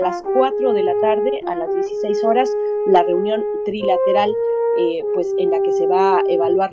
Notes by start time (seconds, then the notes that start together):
0.00 F4
0.24 G4
0.47 G#4
1.42 F4
1.65 G4
1.87 G#4
3.79 C5
4.24 A#4
4.98 G#4
5.20 G4